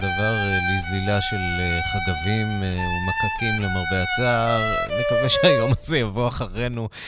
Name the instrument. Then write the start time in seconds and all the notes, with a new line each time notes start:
violin
0.00 G5
0.82 F#5
2.77 A5
3.38 G5
3.61 F#5
4.46 E5
4.89 D5
5.31 C#5